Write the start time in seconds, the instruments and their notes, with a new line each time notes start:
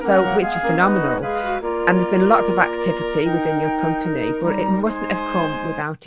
0.00 bassoon A#3, clarinet C#4, oboe A#4, flute F#5
0.21 bassoon F#3, clarinet A#3
0.40 bassoon G#3, clarinet B3, oboe G#4, flute F5
0.62 bassoon A#3, clarinet C#4
0.77 bassoon B3, clarinet D#4, oboe F#4, flute D#5
1.21 bassoon G#3, clarinet G#4, oboe B4, flute F5
1.43 clarinet F#4
1.60 bassoon A#3, clarinet F4, oboe A#4, flute D5
3.22 bassoon D#4, clarinet D#4, flute G5
4.04 flute A#4
4.42 bassoon G3, flute A#5
4.83 bassoon G#3, oboe C5, flute G#5